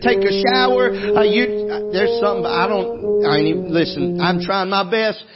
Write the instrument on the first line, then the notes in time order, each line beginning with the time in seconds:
tuba
0.00 G3
1.00 G#3
1.98 A#3
3.01 G#3
3.51 F#3
3.97 F3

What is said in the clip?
take a shower. Uh, you there's something I don't. I ain't even, listen, I'm trying my best.